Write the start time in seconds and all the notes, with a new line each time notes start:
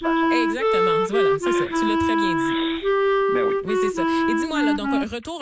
0.01 E4
0.58 A4
1.10 G4
1.39 F4
1.68 E4
2.81 G4
3.64 F#4
3.93 E4
4.50 D4
4.79 C#4